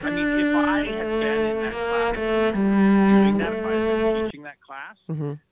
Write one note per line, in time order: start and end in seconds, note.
0.02 0.86 D4
0.86 1.71 A3
1.71 2.14 A#3
2.15 2.53 A3
2.53 3.39 G3
3.44 4.30 A3